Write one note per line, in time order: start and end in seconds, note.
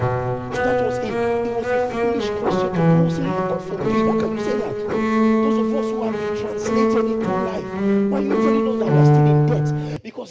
0.00 0.52 B2
0.54 1.08 B3
1.09 1.63 A#3
1.63 1.90 B3
1.91 2.18 A#3
2.18 2.45 G#3
2.49 2.75 F#3
2.75 3.25 E3
3.25 3.79 F#3
3.84 4.35 A3
4.35 4.89 G#3
4.92 6.11 A3
6.11 6.66 G#3
6.67 7.22 A3
7.24 7.76 F#3
7.76 8.31 G3
8.33 8.88 A3
8.88 9.96 D3